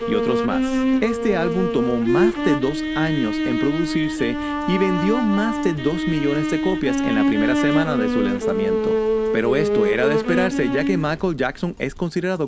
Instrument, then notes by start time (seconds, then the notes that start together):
viola
0.00 A#3
0.48 C4
1.01 A#3
2.05 F4
2.35 D4
2.61 D#4
4.18 D4
5.77 D#4
6.83 C#4
7.34 D4
7.85 B3
8.40 A3
9.43 G#3
9.99 A3
10.24 B3
10.50 C#4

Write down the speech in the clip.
y otros más. Este álbum tomó más de dos años en producirse y vendió más de 2 millones de copias en la primera semana de su lanzamiento pero esto era de esperarse ya que Michael Jackson es considerado